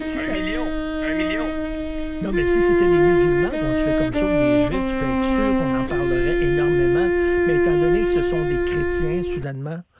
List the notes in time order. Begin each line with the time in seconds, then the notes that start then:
0.00 D#4
2.33 F4
3.51 D#4
4.13 D4
4.71 C4
5.89 F4